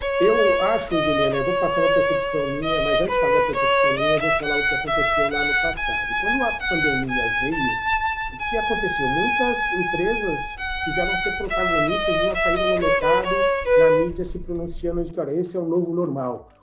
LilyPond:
\new Staff \with { instrumentName = "violin" } { \time 4/4 \tempo 4 = 136 cis''2 dis''4 cis''4~ | cis''2 dis''4 b'4 | cis''4 dis''8 e''8 fis''4 e''4 | fis''4 gis''2 fis''4 |
gis''4 a''2 gis''4~ | gis''1 | fis''2 e''4 dis''4 | e''8 dis''8 cis''8 b'8 cis''4 b'4 | }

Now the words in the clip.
Eu acho, Juliana, eu vou passar uma percepção minha, mas antes de falar da percepção minha, eu vou falar o que aconteceu lá no passado. Quando a pandemia veio, o que aconteceu? Muitas empresas quiseram ser protagonistas e já saíram no mercado, na mídia, se pronunciando de que, olha, esse é o novo normal.